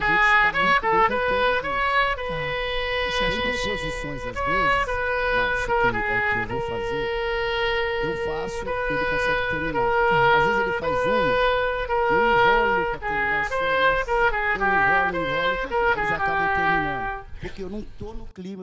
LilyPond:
\new Staff \with { instrumentName = "oboe" } { \time 4/4 \tempo 4 = 111 gis'4 cis''8 a'8 b'4 cis''4 | b'1 | cis''4 b'4. ais'8 gis'4 | ais'1 |
b'2 ais'2 | b'2 ais'2 | gis'4 c''4 ais'8 gis'8 g'4 | c''4 ais'8 gis'8 g'2 | }